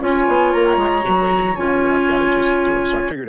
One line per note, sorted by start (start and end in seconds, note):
0.00 0.27 C#4
0.00 1.02 F4
0.00 3.12 C#5
0.00 0.52 G#5
0.27 0.53 B3
0.52 0.76 A#3
0.52 1.56 A#5
0.76 1.02 G#3
1.02 1.54 F#4
1.08 1.56 F#3
1.56 3.12 C#4
1.56 3.12 F4
1.56 3.12 G#5